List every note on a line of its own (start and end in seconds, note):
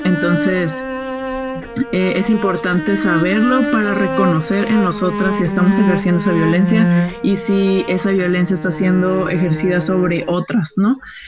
0.00 0.53 D4
0.53 1.62 C4
1.63 2.72 A#3
2.75 3.27 D#4
3.27 3.81 D4
3.82 4.36 C4
4.36 4.89 A#3
4.89 5.44 G#3
5.46 6.01 G3
6.01 6.55 G#3
6.55 7.09 F3
7.09 8.17 A#3
8.17 10.35 D#3